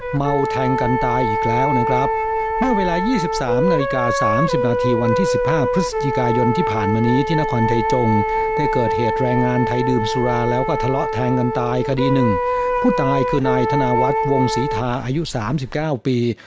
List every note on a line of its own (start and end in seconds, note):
0.00 0.18 B4
0.23 3.44 A4
3.45 3.78 B4
3.78 4.48 C#5
4.48 5.91 B4
5.91 11.96 A4
11.96 13.39 B4
13.43 14.86 A4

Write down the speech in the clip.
เมาแทงกันตายอีกแล้วนะครับเมื่อเวลา 23 นาฬิกา 30 นาทีวันที่ 15 พฤศจิกายนที่ผ่านมานี้ที่นครไทจง ได้เกิดเหตุแรงงานไทยดื่มสุราแล้วก็ทะเลาะแทงกันตายคดีหนึ่งผู้ตายคือนายธนาวัฒน์วงศรีทาอายุ 39 ปี